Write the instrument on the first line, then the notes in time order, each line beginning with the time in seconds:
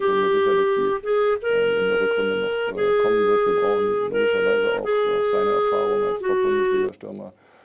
clarinet
0.00 G4
1.03 G#4
1.41 A#4
2.74 G#4
4.10 A#4
4.83 G#4
6.20 F#4